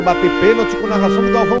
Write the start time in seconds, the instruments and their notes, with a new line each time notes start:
0.00 clarinet F4, viola A#4, oboe F5
0.06 double bass D4
0.82 double bass G3, clarinet G4, oboe D#5
1.21 oboe D5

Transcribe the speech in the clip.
bater pênalti com narração do Galvão